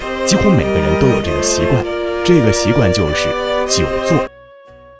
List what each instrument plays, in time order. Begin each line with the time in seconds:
0.00 cello C4, viola G4, violin C5 D#5
0.62 cello G3, violin A#4
1.21 cello A3, viola F4, violin C5
1.80 cello A#3, violin A#4 D5
3.05 viola G4, violin D5
3.11 cello B3
3.66 cello C4, violin C5 D#5